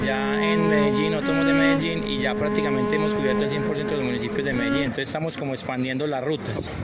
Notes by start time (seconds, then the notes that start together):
0.00 G#3
1.21 C#4
1.79 G#3
4.55 C#4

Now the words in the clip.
ya en Medellín, nosotros somos de Medellín y ya prácticamente hemos cubierto el 100% de los municipios de Medellín. Entonces estamos como expandiendo las rutas.